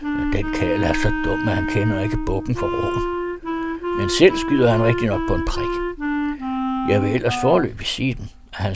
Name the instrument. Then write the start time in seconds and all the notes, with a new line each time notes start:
clarinet
0.00 D4
0.39 D#4
2.53 F4
3.42 E4
3.79 F4
4.26 E4
4.66 F4
5.08 E4
5.52 F4
5.97 D4
6.37 C4
7.22 B3